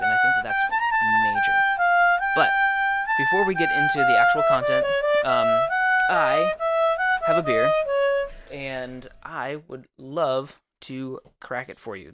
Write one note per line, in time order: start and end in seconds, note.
0.00 0.43 F#5
0.48 0.69 G5
0.70 0.79 A5
0.79 0.90 A#5
0.91 1.34 A5
1.34 1.77 G5
1.77 2.19 F5
2.19 3.06 G5
3.06 3.49 A5
3.54 3.96 G5
3.96 4.36 F5
4.36 4.57 E5
4.60 4.82 D5
4.82 5.02 C#5
5.02 5.24 D5
5.25 5.69 E5
5.69 6.11 F#5
6.11 6.54 D#5
6.58 6.97 E5
6.97 7.19 F#5
7.20 7.42 E5
7.43 7.85 D#5
7.85 8.28 C#5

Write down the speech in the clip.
And I think that that's major. But before we get into the actual content, um, I have a beer and I would love to crack it for you.